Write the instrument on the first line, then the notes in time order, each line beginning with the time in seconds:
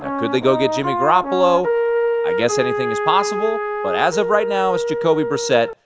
trombone
0.00 C#4
0.42 D#4
0.83 F4
1.23 C#4
1.64 A#4
2.47 G#4
4.11 A#4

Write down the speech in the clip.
Now, could they go get Jimmy Garoppolo? I guess anything is possible. But as of right now, it's Jacoby Brissett.